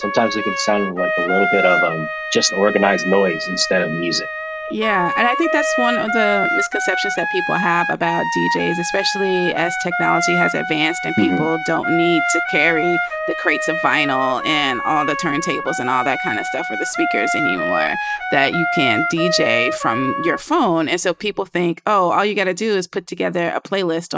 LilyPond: \new Staff \with { instrumentName = "trumpet" } { \time 4/4 \tempo 4 = 94 cis''4. dis''8 f''4 dis''4~ | dis''2.~ dis''8 cis''8~ | cis''8 dis''4 f''4 fis''8. gis''8.~ | gis''8 ais''4 gis''4. fis''8 f''8~ |
f''8 fis''2 f''4 fis''8 | f''8 dis''2 cis''4.~ | cis''8 fis''2 f''4 dis''8 | gis''8 fis''8 f''4 dis''4 cis''4 | }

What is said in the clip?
Sometimes it can sound like a little bit of um just organized noise instead of music. Yeah. And I think that's one of the misconceptions that people have about DJs, especially as technology has advanced and mm-hmm. people mm-hmm. don't need to carry the crates of vinyl and all the turntables and all that kind of stuff or the speakers anymore, that you can DJ from your phone. And so people think, oh, all you got to do is put together a playlist